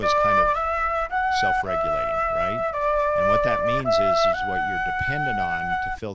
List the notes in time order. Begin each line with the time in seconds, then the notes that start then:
0.01 D5
0.54 E5
1.09 F#5
1.65 E5
2.72 D5
3.84 E5
4.33 F#5